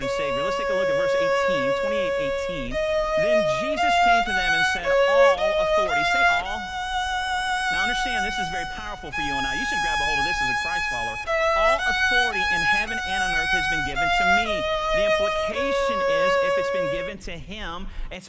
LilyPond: \new Staff \with { instrumentName = "violin" } { \time 4/4 \tempo 4 = 112 cis''1~ | cis''4 dis''2 f''4 | fis''4 cis''4 dis''4 f''4 | fis''1~ |
fis''4 gis''2.~ | gis''4 e''4 fis''4 gis''4 | fis''2 f''4 dis''4~ | dis''4 cis''2. | }